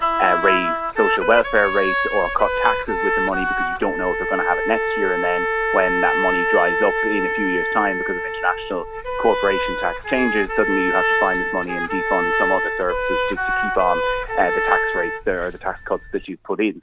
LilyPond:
\new Staff \with { instrumentName = "oboe" } { \time 4/4 \tempo 4 = 126 e'2 a'8 b'8 cis''4~ | cis''4 b'4 a'4 fis'4 | a'1~ | a'1~ |
a'2. b'4~ | b'4 gis'4 a'2~ | a'8 gis'8 a'2 b'4 | fis'4 b'4 a'2 | }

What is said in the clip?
uh, raise social welfare rates or cut taxes with the money because you don't know if they're going to have it next year, and then when that money dries up in a few years' time because of international corporation tax changes, suddenly you have to find this money and defund some other services to, to keep on uh, the tax rates there or the tax cuts that you've put in.